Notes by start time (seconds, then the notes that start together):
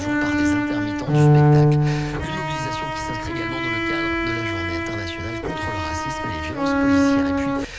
0.00 D4
1.07 D3
2.20 D#4
3.26 E4
5.46 D#4
6.54 C#4